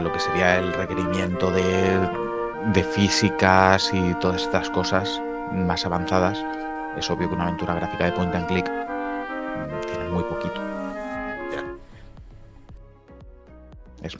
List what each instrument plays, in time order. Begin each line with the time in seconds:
0.00 bassoon B3, clarinet G4, oboe D5
0.06 flute G5
0.43 bassoon C4, oboe C5, flute E5
0.85 bassoon D4, clarinet F4, oboe A4, flute D5
1.09 oboe B4
1.28 bassoon C4, clarinet G4, oboe C5, flute E5
1.49 bassoon A#3
1.70 bassoon A3, clarinet F4, flute F5
2.11 bassoon A#3, oboe A#4, flute D5
2.53 bassoon D#3, clarinet D#4, flute G5
3.79 bassoon A#3, clarinet D4, flute F5
5.90 bassoon D#4, clarinet D#4, flute G5
7.15 bassoon G3, flute A#5
7.58 bassoon G#3, oboe C5, flute G#5
8.00 bassoon A3, clarinet F4, flute F5
8.22 clarinet D#4
8.39 bassoon A#3, clarinet C#4, oboe A#4
8.64 oboe G#4
8.84 bassoon B3, clarinet D4, oboe G4
9.24 bassoon C4, clarinet D#4, flute D#5
9.68 bassoon A3, clarinet F4, oboe C5
10.09 bassoon A#3, oboe A#4, flute D5
10.32 bassoon G#3
10.52 bassoon G3, clarinet D#4, flute D#5
10.73 clarinet C#4
10.93 bassoon G#3, clarinet C4, oboe G#4
11.34 bassoon C#3, clarinet F4, flute C#5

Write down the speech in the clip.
lo que sería el requerimiento de, de físicas y todas estas cosas más avanzadas, es obvio que una aventura gráfica de point and click mm, tiene muy poquito. Es